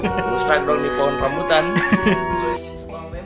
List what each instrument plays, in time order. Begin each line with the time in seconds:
0.00 tuba F#3, clarinet F#4, oboe A#4, flute F#5
0.65 tuba B3, oboe D#5, flute G#5
1.29 tuba C#4, clarinet F4, oboe C#5
1.93 tuba F#3, clarinet F#4, flute A#5
2.26 clarinet F4